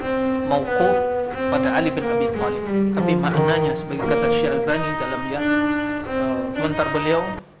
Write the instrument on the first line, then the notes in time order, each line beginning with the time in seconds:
double bass
0.00 C4
0.65 B3
1.33 C4
2.00 A#3
2.34 G#3
2.66 G3
2.98 F3
3.34 D#3
4.04 A#3
4.69 D#4
5.37 D4
6.06 C4
6.55 D4
6.70 D#4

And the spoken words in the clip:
mauquf pada Ali bin Abi Talib. Tapi maknanya sebagai kata Syekh Albani dalam ya uh, komentar beliau